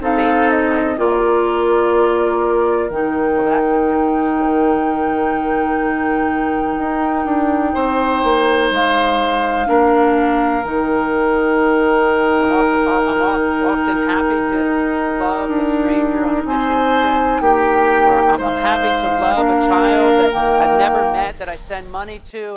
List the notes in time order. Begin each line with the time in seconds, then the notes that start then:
0.00 C4 D#4 A4 F5
0.50 D#5
0.96 A#3 F4 A#4 D5
2.89 D#3 D#4 G5
6.77 D#4
7.24 D4
7.74 C4 C5
8.23 A#3
8.71 G#3 F5
9.65 A#3 D4 A#4
10.62 D#3 D#4 G5
14.52 D#4
15.47 D4
16.44 C4 C5 G#5
17.40 A#3 G4 G5
18.37 G#3 C5 F5
19.34 A#3 D4 A#4
20.30 D#3 A#3 G5